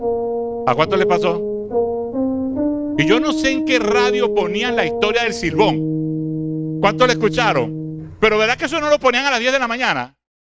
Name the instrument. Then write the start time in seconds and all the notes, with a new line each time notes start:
tuba
0.00 A#3
0.85 G#3
1.70 A#3
2.12 C4
2.55 D4
2.94 D#4
3.82 G#3
4.65 A#3
5.47 D#3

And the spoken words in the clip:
¿A cuánto les pasó? Y yo no sé en qué radio ponían la historia del silbón. ¿Cuánto le escucharon? Pero ¿verdad que eso no lo ponían a las 10 de la mañana?